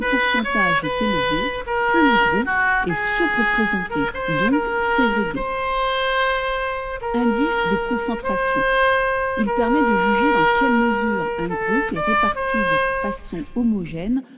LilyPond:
\new Staff \with { instrumentName = "oboe" } { \time 4/4 \tempo 4 = 146 b'4 cis''4 b'2 | ais'2 fis'4 gis'4~ | gis'4. ais'8 c''4 ais'4~ | ais'4 c''2.~ |
c''4 ais'2. | c''2. ais'4~ | ais'1 | a'4 d''4 c''2 | }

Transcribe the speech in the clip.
pourcentage est élevé, plus le groupe est surreprésenté, donc ségrégué. Indice de concentration. Il permet de juger dans quelle mesure un groupe est réparti de façon homogène